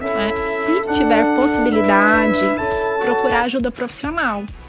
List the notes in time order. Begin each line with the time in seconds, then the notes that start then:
0.00 C#4 E4 A4 E5
0.86 D4 F#5
1.72 E4 B4 E5
2.57 C#4 A4 A5
2.99 F#4